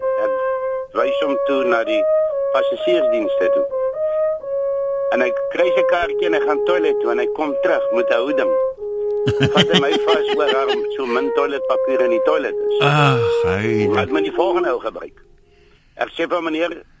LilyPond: \new Staff \with { instrumentName = "horn" } { \time 4/4 \tempo 4 = 130 c''2 cis''2 | dis''4 cis''4 dis''4 cis''4 | c''8 dis''4 cis''2~ cis''8 | c''4 gis'2. |
cis''2 c''4 gis'4~ | gis'1 | ais'4 c''2 gis'4 | ais'4. gis'4 g'8 f'4 | }